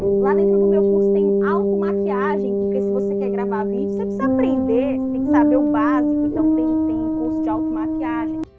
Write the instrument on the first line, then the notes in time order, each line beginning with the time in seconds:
tuba
0.00 G3
4.20 C4
5.25 D4
6.34 D#4